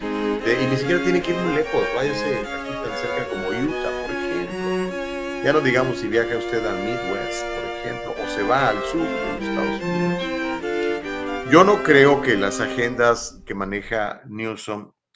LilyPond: <<
  \new Staff \with { instrumentName = "violin" } { \time 4/4 \tempo 4 = 147 gis'4 dis''4 f''4 dis''8 f''8 | g''4 gis''4 f''8 dis''8 f''4 | fis''4 gis''2 ais''4 | gis''2. f''4~ |
f''1 | g''4 e''4 f''4 g''4 | a''4 g''4 f''4 g''8 f''8 | e''2 dis''2 | }
  \new Staff \with { instrumentName = "violin" } { \time 4/4 dis'4 gis'2 c''4 | cis''4 c''4 cis''2~ | cis''4 dis''4 cis''2~ | cis''2. d''4~ |
d''1~ | d''4 c''2 ais'4 | c''4. ais'8 a'4 g'4~ | g'1 | }
  \new Staff \with { instrumentName = "viola" } { \time 4/4 c'4 dis'4 cis'4 gis'4 | ais'4 dis'8 gis'2~ gis'8 | fis'2 f'4 fis'4 | f'1~ |
f'1 | d'4 g'4 c'8 d'8 e'4 | f'4 e'4 f'4 d'4 | c'1 | }
  \new Staff \with { instrumentName = "cello" } { \time 4/4 gis4 c'4 cis'4 c'4 | ais4 gis4 cis'4 b4 | ais4 b4 cis'4 fis4 | cis'2. ais4~ |
ais1 | b4 c'8 ais8 a4 g4 | f4 c'4 d'4 b4 | c'1 | }
>>